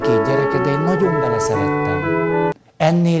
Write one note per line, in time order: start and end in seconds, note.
0.00 0.25 A3
0.00 1.01 C#4
0.00 0.48 E4
0.00 1.53 A4
0.25 0.51 G#3
0.52 1.00 F#3
0.52 0.77 F#4
0.78 1.03 G#4
1.00 1.51 C#3
1.00 1.52 E4
1.00 2.04 A4
1.52 2.02 D3
1.52 2.02 F#4
1.52 2.52 B4
2.02 2.52 E3
2.02 2.27 E4
2.02 2.52 G#4
2.30 2.52 D4